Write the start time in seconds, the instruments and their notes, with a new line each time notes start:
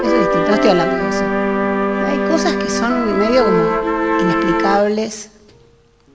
0.00 bassoon B3, viola E4, trumpet G4, flute D5
0.30 viola D4
0.48 bassoon C4, flute E5
0.74 viola C4
0.98 bassoon G3, viola B3, flute D5
2.88 bassoon G#3, trumpet E4, flute E5
3.35 viola A3, bassoon A3, flute C5
3.83 viola E4, trumpet A4